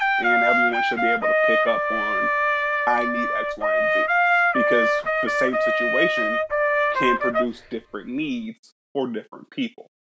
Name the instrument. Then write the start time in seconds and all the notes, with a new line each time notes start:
trumpet
0.00 G5
0.23 F5
0.72 G5
0.96 F5
1.21 D#5
1.66 D5
3.60 D#5
4.08 F5
4.53 D5
5.05 D#5
5.26 D5
5.52 D#5
6.50 D5
6.95 C5
7.20 D5
7.34 D#5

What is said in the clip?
and everyone should be able to pick up on I need X, Y, and Z. Because the same situation can produce different needs for different people.